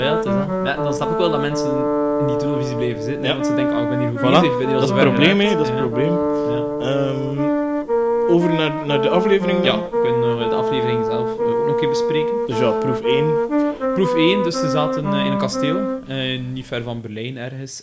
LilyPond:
\new Staff \with { instrumentName = "bassoon" } { \time 4/4 \tempo 4 = 120 a8 g8 fis8 d8 a4 d4~ | d2~ d8. d'4~ d'16~ | d'16 cis'8 b8 a8 g4 a4 d16~ | d2~ d8. d'4 ais16~ |
ais8. dis'4 a4 f4 ais16~ | ais8. a2 ais4~ ais16~ | ais4 a4 ais4 d'8 c'8 | b4 c'4 g4 c'4 | }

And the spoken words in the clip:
ja, het is dat. Maar ja, dan snap ik wel dat mensen in die tunnelvisie blijven zitten. hè, Ja. want ze denken, oh, ik ben hier goed Voilà. bezig. Ik ben hier al dat is zo het probleem, hè. Dat is het ja. probleem. Ja. Ehm, over naar, naar de aflevering dan. ja, we kunnen eh, de aflevering zelf eh, ook nog een keer bespreken. Dus ja, proef 1. Proef 1, dus ze zaten eh, in een kasteel, niet ver van Berlijn ergens.